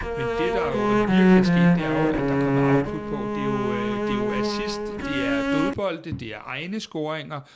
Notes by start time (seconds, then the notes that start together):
0.01 A#3
0.72 G#3
1.07 F#3
1.44 F3
1.78 D#3
2.17 C#3
2.84 G#3
5.01 C#4